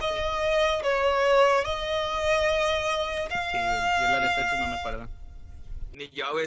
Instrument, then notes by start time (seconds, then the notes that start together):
violin
0.00 D#5
0.83 C#5
1.64 D#5
3.30 F5